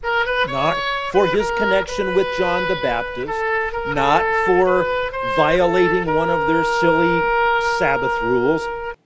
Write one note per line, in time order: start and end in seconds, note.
0.03 0.25 A#4
0.25 0.47 B4
0.47 1.13 C#5
1.13 1.36 B4
1.38 1.85 A#4
1.87 3.27 B4
3.27 3.72 A4
3.72 3.95 A#4
3.95 4.65 A4
4.66 5.11 B4
5.11 5.58 C5
5.59 6.06 A4
6.06 8.95 A#4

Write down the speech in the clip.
not for his connection with John the Baptist, not for violating one of their silly Sabbath rules.